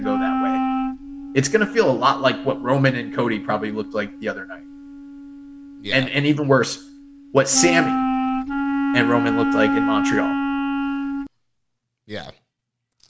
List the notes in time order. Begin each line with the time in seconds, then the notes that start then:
0.00 C4
0.94 C#4
7.52 C4
8.46 C#4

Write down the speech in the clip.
go that way. It's going to feel a lot like what Roman and Cody probably looked like the other night. Yeah. And and even worse, what Sami and Roman looked like in Montreal. Yeah.